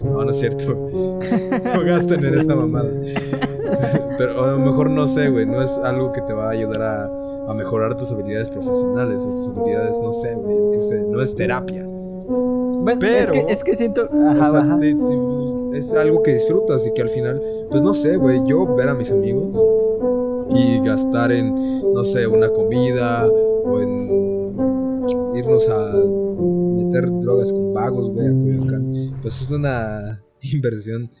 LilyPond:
\new Staff \with { instrumentName = "tuba" } { \time 4/4 \tempo 4 = 66 cis4 fis4 f8 dis8 cis4 | cis'4 c'4 cis'2~ | cis'4. b4 ais4 gis8~ | gis8 fis4 b4 cis'4 d'8~ |
d'8 b4 a2 d'8 | c'8 b8 g8 a8 b8 c'4. | g8 a8 b8 a8 b8 g8 c'8 b8 | a8 g8 f4 g4 c4 | }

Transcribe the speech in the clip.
No, no es cierto. No gasten en esa mamada. Pero a lo mejor no sé, güey. No es algo que te va a ayudar a, a mejorar tus habilidades profesionales o tus habilidades, no sé, güey. Yo qué sé. No es terapia. Bueno, Pero- es, que, es que siento. Ajá, o sea, ajá. te- te- es algo que disfrutas y que al final, pues no sé, güey. Yo ver a mis amigos y gastar en, no sé, una comida o en irnos a meter drogas con vagos, güey, a Coyoacán, pues es una inversión.